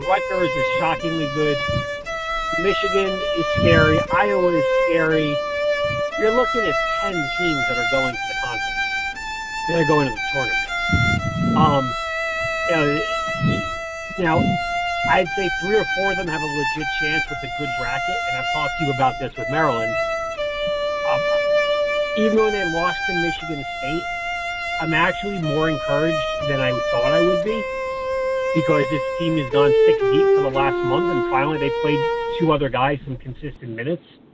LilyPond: \new Staff \with { instrumentName = "violin" } { \time 4/4 \tempo 4 = 59 c''4 d''4 e''4 d''4 | c''4 d''4 e''4 f''4 | g''4 a''4 g''8 f''8 e''4~ | e''2 f''4 g''4 |
a''8 g''8 f''2 e''4 | d''2 g''4 f''4~ | f''4 dis''4 d''4 c''4~ | c''4 a'8 g'8 f'4 ais'4 | }